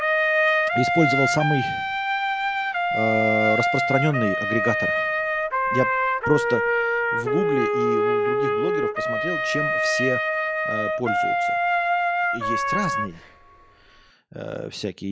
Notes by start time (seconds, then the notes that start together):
0.00 D#5
0.69 F5
1.39 G5
2.74 F5
4.12 D#5
5.51 C5
6.22 A#4
7.25 G#4
8.95 D#5
11.05 F5
12.40 C#5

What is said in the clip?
использовал самый э, распространенный агрегатор. Я просто в Гугле и у других блогеров посмотрел, чем все э, пользуются. Есть разные э, всякие.